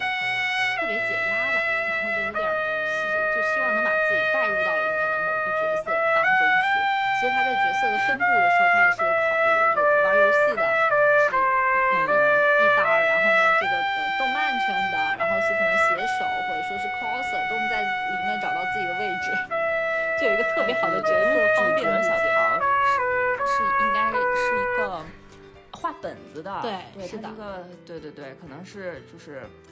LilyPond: \new Staff \with { instrumentName = "trumpet" } { \time 4/4 \tempo 4 = 77 fis''4 e''2 dis''4~ | dis''2.~ dis''8 e''8 | fis''8 g''2 f''4 e''8~ | e''8 d''4 e''8 d''8 c''4 d''8~ |
d''8 e''4 g''2 e''8~ | e''8 fis''2.~ fis''8~ | fis''4 e''2 dis''4 | e''4 cis''8 b'8 cis''4 b'4 | }